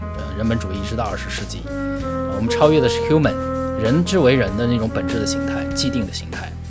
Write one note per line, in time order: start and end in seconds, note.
0.00 1.62 G#3
1.63 2.00 C#4
2.00 2.41 C4
2.45 3.22 A#3
3.22 4.03 C4
4.04 4.85 G#3
4.86 6.06 C#4